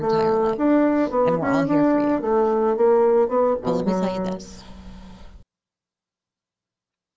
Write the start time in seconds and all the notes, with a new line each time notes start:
0.00 A3
0.57 D4
1.10 B3
1.41 C#4
1.67 D4
2.21 A3
2.76 A#3
3.28 B3
3.61 B2
3.85 F#3